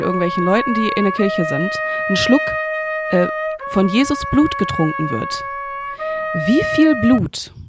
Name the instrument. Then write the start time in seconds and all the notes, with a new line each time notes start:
trumpet
0.00 C#5
1.17 D#5
3.59 C#5
5.98 D#5